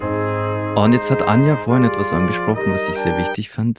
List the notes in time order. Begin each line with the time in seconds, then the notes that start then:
0.00 G#2 C4 D#4 G#4
0.83 G#3 D#4 G#4 C5
1.67 G3 F4 D5
2.11 F3
2.54 G3 D#4 A#4 D#5
2.95 D4 G5